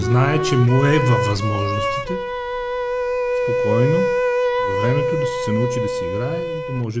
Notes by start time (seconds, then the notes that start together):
0.00 F#4
0.67 B4
1.38 C#5
2.05 B4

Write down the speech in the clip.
знае, че му е във възможностите, спокойно, във времето да си се научи да си играе и да може